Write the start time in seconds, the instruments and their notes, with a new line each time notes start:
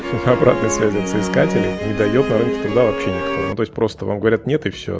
0.00 cello A#3, viola C#4, violin F4 C#5
0.44 cello G#3
0.90 cello F#3, violin A#4 D#5
1.76 cello G#3, viola C4, violin G#4
2.67 cello A#3, viola C#4, violin C#5
3.11 violin G4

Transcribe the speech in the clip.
обратной связи от соискателей не дает на рынке труда вообще никто. Ну, то есть просто вам говорят нет и все.